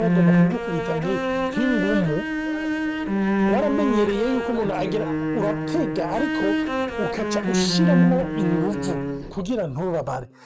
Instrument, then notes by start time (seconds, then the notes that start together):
cello
0.00 F3
0.51 A#3
1.02 C4
1.52 D4
2.04 D#4
3.07 G3
3.58 G#3
4.10 A#3
4.64 D#3
6.15 D#4
6.66 C4
6.89 A#3
7.18 G#3
7.43 F#3
7.68 F3
8.21 D#3
8.71 C#3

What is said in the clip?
bagomba kugukubita nk'i- nk'ingumu waramenyereye yuko umuntu agira uratega. Ariko ukaca ushyiramo inguvu kugira ntubabare